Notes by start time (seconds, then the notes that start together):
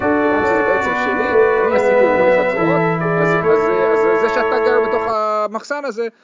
0.00 D4 F#4 A4 D5
0.41 C#4
0.83 B3 B4
1.30 A3
1.70 G#3 B3 E5
2.15 F#3
2.55 E3 E4 A4
2.99 G#4 D5
3.42 A3 A4 C#5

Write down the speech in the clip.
כיוון שזה בעצם שלי, אני עשיתי עירובי חצרות, אז, אז, אז, אז זה שאתה גר בתוך המחסן הזה,